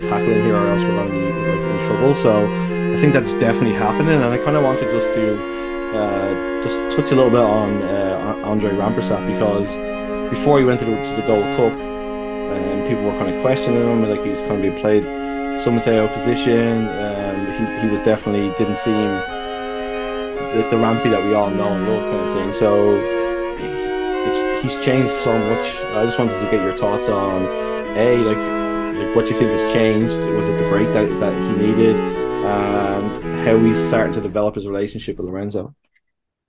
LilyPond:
<<
  \new Staff \with { instrumentName = "violin" } { \time 4/4 \tempo 4 = 56 c''2. ais'4 | c''4 cis''2. | dis''2 f''4 dis''4~ | dis''2 f''4. fis''8 |
gis''4 fis''2 f''4 | dis''4 cis''4 fis''4 f''4 | fis''8 e''8 dis''4 e''4 cis''4 | b'4 a'2 gis'4 | }
  \new Staff \with { instrumentName = "violin" } { \time 4/4 gis'8 ais'8 c''8 ais'4 gis'8 g'4 | fis'8 f'2.~ f'8 | ais'4 gis'2.~ | gis'1~ |
gis'4 cis''4 dis''4 cis''4 | ais'2~ ais'8 c''8 cis''4~ | cis''4 b'2 a'4 | gis'4 fis'8 gis'8 fis'4 e'4 | }
  \new Staff \with { instrumentName = "viola" } { \time 4/4 f'4 g'4. f'4 dis'8~ | dis'4 cis'2.~ | cis'4 c'4 cis'4 c'4~ | c'2 cis'2 |
dis'4 ais'4 gis'2 | fis'4 f'4 fis'4 gis'4 | fis'2 e'2~ | e'8 dis'8 cis'4 dis'4 b4 | }
  \new Staff \with { instrumentName = "cello" } { \time 4/4 f4 e4 f4 g4 | a4 ais2. | fis4 gis4 cis4 gis4~ | gis2 cis'2 |
c'4 ais4 c'4 cis'4 | fis8 gis8 ais4 dis'4 cis'8 b8 | ais4 b8 a8 gis4 a4 | e4 fis4 b,4 e4 | }
>>